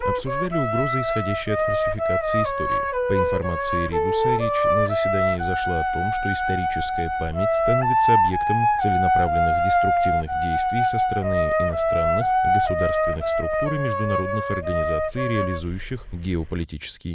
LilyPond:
\new Staff \with { instrumentName = "flute" } { \time 4/4 \tempo 4 = 123 b'8 cis''8 e''2 dis''4 | e''8 dis''8 cis''4 b'4 cis''4 | a'4 d''4 e''4 fis''4~ | fis''2. e''4 |
a''4 gis''4 fis''4 f''4~ | f''4 fis''2 dis''4 | e''4 fis''4 dis''4 e''8 dis''8 | cis''2 dis''4 cis''4 | }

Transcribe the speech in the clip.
обсуждали угрозы, исходящие от фальсификации истории. По информации Ридуса, речь на заседании зашла о том, что историческая память становится объектом целенаправленных деструктивных действий со стороны иностранных государственных структур и международных организаций, реализующих геополитические